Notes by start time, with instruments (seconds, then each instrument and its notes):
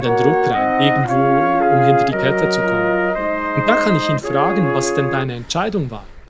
0.00 bassoon A#3, horn F#4, trumpet C#5, flute F#5
0.52 bassoon C4, horn D#4, trumpet D#5
1.04 bassoon C#4, horn F4, trumpet C#5, flute F5
1.60 trumpet G#4
2.09 bassoon F#3, horn F#4, trumpet A#4, flute D#5
2.61 horn F4
3.15 bassoon G#3, horn D#4, trumpet C5
4.21 bassoon C#3, horn F4, trumpet G#4, flute C#5